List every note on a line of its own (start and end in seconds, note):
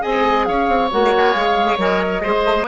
0.00 0.48 C4
0.00 0.88 G#4
0.00 0.45 D#5
0.00 0.45 G#5
0.45 0.68 C#4
0.45 2.23 C#5
0.45 0.89 F5
0.68 0.90 C4
0.91 1.35 A#3
0.91 1.35 F#4
0.91 1.33 F#5
1.33 1.77 G#3
1.33 1.77 G#4
1.33 1.77 F5
1.77 2.21 F#3
1.77 2.21 A#4
1.77 2.64 D#5
2.23 2.64 G#3
2.23 2.64 G#4
2.23 2.64 C5